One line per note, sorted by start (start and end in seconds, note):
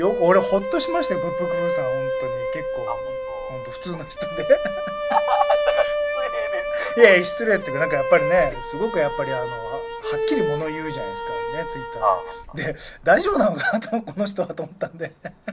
0.00 0.60 B4
0.60 4.16 C5
4.16 7.61 D5
7.61 8.51 C5
8.53 10.01 A#4
10.01 10.61 A4
10.64 12.44 A#4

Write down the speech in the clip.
よく俺ほっとしましたよブップクブーさん本当に結構あ、本当。普通の人でいよ。やいや失礼っていうかなんかやっぱりねすごくやっぱりあのははっきり物を言うじゃないですかねツイッタあーでで大丈夫なのかなとこの人はと思ったんでい